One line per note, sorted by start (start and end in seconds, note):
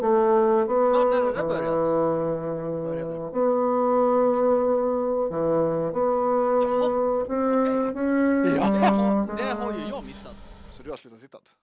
0.00 0.66 A3
0.66 1.32 B3
1.35 3.31 E3
3.31 5.29 B3
5.30 5.92 E3
5.92 7.24 B3
7.28 7.93 C4
7.93 8.59 C#4
8.60 9.26 G3
9.26 9.92 G#3